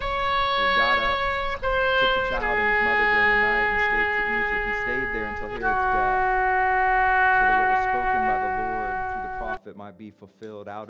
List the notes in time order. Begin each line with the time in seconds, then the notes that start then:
0.00 C#5
1.62 C5
2.40 G#4
5.60 F#4